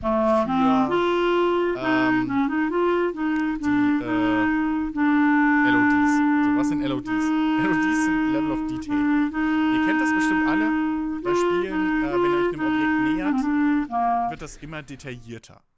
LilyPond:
\new Staff \with { instrumentName = "clarinet" } { \time 4/4 \tempo 4 = 134 a4 c'4 f'2 | dis'4 cis'8 dis'8 f'4 dis'4 | d'4 dis'2 d'4~ | d'2.~ d'8. dis'16~ |
dis'2.~ dis'8. d'16~ | d'8. dis'2.~ dis'16~ | dis'4 f'4 dis'4 f'4 | dis'4. d'16 c'16 d'4 ais4 | }